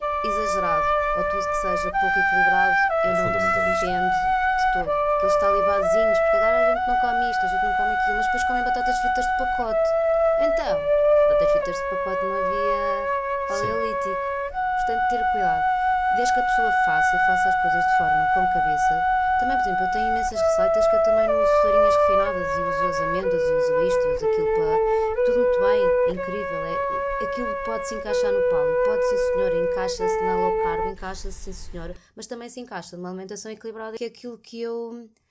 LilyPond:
\new Staff \with { instrumentName = "flute" } { \time 4/4 \tempo 4 = 62 d''2 g''4 e''4 | fis''4 d''4 e''4 fis''4~ | fis''2 e''4 d''4 | cis''2. fis''4~ |
fis''1~ | fis''4 e''4 d''4 cis''4 | b'4 a'4 b'4 cis''4~ | cis''4 b'2 a'4 | }